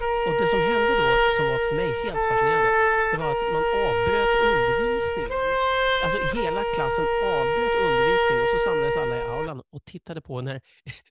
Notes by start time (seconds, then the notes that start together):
0.00 A#4
2.13 A4
3.20 A#4
5.29 C5
6.35 A#4